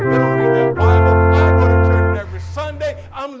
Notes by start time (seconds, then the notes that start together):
0.00 C3 C4 E4 G4
0.40 A#3
0.75 F2 A3 C4 F4